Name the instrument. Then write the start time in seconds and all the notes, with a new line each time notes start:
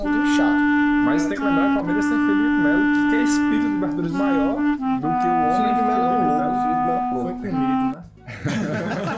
clarinet
0.02 D4
1.36 C#4
1.83 D4
4.10 C#4
4.53 D4
4.77 C4
4.99 B3
7.48 C4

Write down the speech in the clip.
é um time chato. Mas tem que lembrar que o Palmeiras tem Felipe Melo, que é espírito de Libertadores maior do que o homem Felipe Melo é um Felipe louco, Felipe Melo é um louco. Foi comido, né?